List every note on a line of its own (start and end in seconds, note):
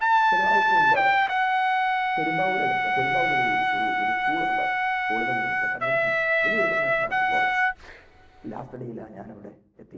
0.00 0.96 A5
0.96 1.28 G5
1.28 5.80 F#5
5.80 7.09 E5
7.10 7.74 F#5